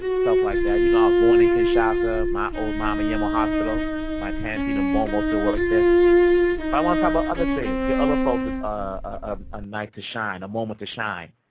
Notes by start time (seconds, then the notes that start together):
0.00 F#4
0.51 F4
2.52 D#4
4.54 C#4
5.06 D#4
5.56 F4
6.58 D#4
7.35 C#4
7.63 C4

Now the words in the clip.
stuff like that. You know, I was born in Kinshasa, my old mama Yemo Hospital. My Tantino Bombo still works there. But I want to talk about other things, give other folks a, a, a, a night to shine, a moment to shine.